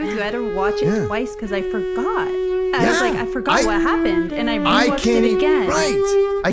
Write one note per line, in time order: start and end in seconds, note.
0.00 1.43 G#4
1.45 3.58 F#4
3.58 4.29 E4
4.29 5.01 D4
5.02 5.71 F#4
5.71 6.43 G4